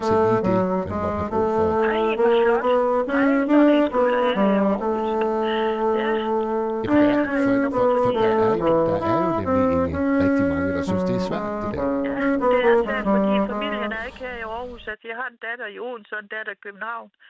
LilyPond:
\new Staff \with { instrumentName = "bassoon" } { \time 4/4 \tempo 4 = 138 a4 fis4 gis4 a4~ | a4 ais4 b4 cis'4 | d'4 b4 g4 a4~ | a2.~ a8. d'16~ |
d'8. cis'4 b4 a4 e16~ | e8. e'4 c'4 cis'4~ cis'16~ | cis'4 fis4 gis4 cis4 | cis'8 b8 ais8 gis8 g4 gis4 | }